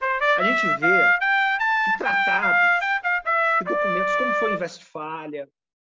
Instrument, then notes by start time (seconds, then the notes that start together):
trumpet
0.01 C5
0.20 D5
0.39 E5
0.81 F5
1.20 G5
1.59 A5
2.03 G5
2.41 F5
2.80 G5
3.03 F5
3.25 E5
3.66 D5